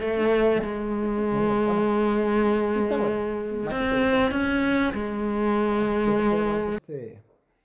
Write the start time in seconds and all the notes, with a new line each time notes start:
0.00 A3
0.62 G#3
3.70 C4
4.31 C#4
4.93 G#3